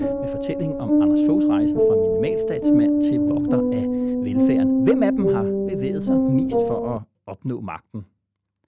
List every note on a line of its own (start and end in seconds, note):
0.00 0.87 C#4
0.87 1.74 D4
1.75 2.62 A3
2.62 3.47 D4
3.47 4.34 B3
4.34 5.21 C4
5.21 6.06 G3
6.06 6.50 C4
6.51 6.94 A#3